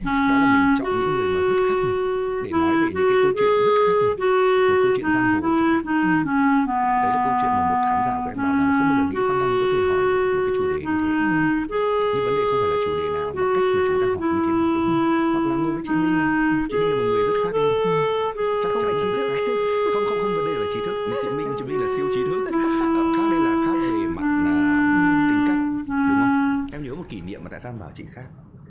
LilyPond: \new Staff \with { instrumentName = "clarinet" } { \time 4/4 \tempo 4 = 72 cis'4 fis'2 e'8 fis'8 | gis'4 fis'4 dis'8 e'8 dis'8 cis'8 | b2 cis'4 fis'4~ | fis'4 dis'4 gis'2 |
fis'4 e'2 dis'4 | gis'4 a'4 gis'2~ | gis'2 fis'4 e'4~ | e'4 d'2 cis'4 | }